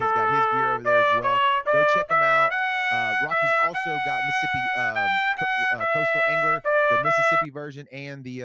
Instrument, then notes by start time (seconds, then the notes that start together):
trumpet
0.00 A4
0.84 D5
1.22 C#5
1.66 D5
2.09 E5
2.50 F#5
3.29 E5
3.73 F#5
4.94 G5
5.37 F#5
5.79 E5
6.64 D5
7.04 E5